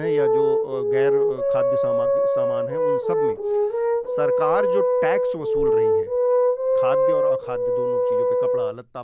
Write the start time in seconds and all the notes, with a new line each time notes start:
0.00 A4
0.68 G#4
1.35 C#5
2.69 B4
3.02 A4
3.38 G#4
3.70 A#4
4.05 B4
5.40 A4
6.06 B4
6.56 C5
7.42 B4